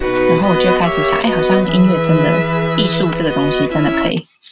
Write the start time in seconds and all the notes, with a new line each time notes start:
0.00 B2 D#4 F#4 B4
0.40 B3 F#4 B4 D#5
0.82 A#3 G4 C#5 E5
1.24 B3 F#4 B4 D#5
1.63 E3 G#4 E5
3.27 B3 F#4 D#5
3.69 C#4 E4 E5
3.90 A#4